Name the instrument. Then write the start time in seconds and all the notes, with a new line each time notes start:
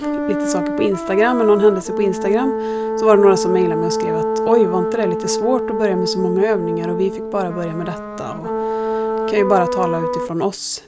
bassoon
0.00 D4
0.90 E4
1.84 A3
7.47 G#3
8.42 A3
9.34 B3